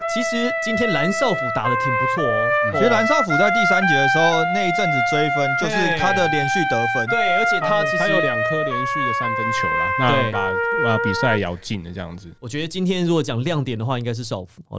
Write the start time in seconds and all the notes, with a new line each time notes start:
0.00 E5
1.63 C5
2.17 D5
2.73 E5
3.29 F5
3.81 G5
4.31 F5
5.70 G#5
5.99 G5
7.07 F5
7.61 D#5
8.70 C#5
9.23 C5
10.32 A#4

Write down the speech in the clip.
其实今天蓝少辅打的挺不错哦，其实蓝少辅在第三节的时候那一阵子追分，就是他的连续得分。对，而且他其实他有两颗连续的三分球啦，那对把啊比赛咬进了这样子。我觉得今天如果讲亮点的话，应该是少辅哦。